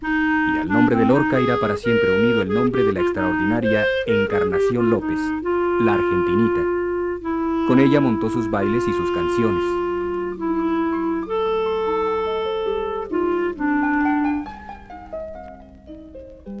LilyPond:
\new Staff \with { instrumentName = "clarinet" } { \time 4/4 \tempo 4 = 133 dis'4. d'8 c'8 dis'8 gis'4 | ais'4. gis'8 g'8 f'8 dis'4 | c''4 ais'8 gis'8 g'8 f'8 dis'4 | f'1 |
e'2. f'4~ | f'2. e'4~ | e'4 a'2.~ | a'4 f'4 d'2 | }